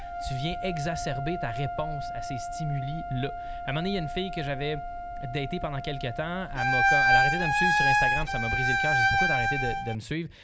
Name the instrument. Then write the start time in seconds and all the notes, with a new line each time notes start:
violin
0.00 F5
6.57 G5
7.39 G#5
8.26 G5